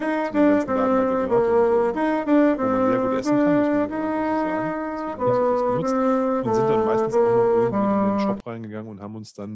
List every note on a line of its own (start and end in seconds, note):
0.00 0.31 D#4
0.33 0.65 D4
0.66 1.28 C4
1.28 1.93 A#3
1.94 2.26 D#4
2.26 2.57 D4
2.57 3.21 C4
3.24 3.88 D4
3.89 5.18 D#4
5.18 5.81 B3
5.81 6.44 C4
6.44 7.08 A3
7.11 7.70 A#3
7.70 8.35 G3